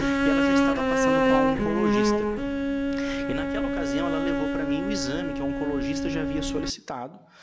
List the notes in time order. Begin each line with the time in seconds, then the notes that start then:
0.00 C#4
0.76 C4
1.58 G#3
2.37 C#4